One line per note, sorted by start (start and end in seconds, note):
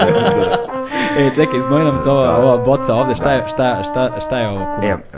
0.00 0.68 A#3
0.69 0.89 C4
0.89 1.35 D4
1.36 2.27 C4
2.27 2.72 B3
2.73 2.95 C4
2.95 3.18 D4
3.19 3.62 D#4
3.62 4.08 D4
4.08 4.53 D#4
4.57 4.99 D4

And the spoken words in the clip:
da. E, čekaj, znoji nam se ova, Da. ova boca ovde, šta, je, šta, šta, šta je ovo, Kuba? E,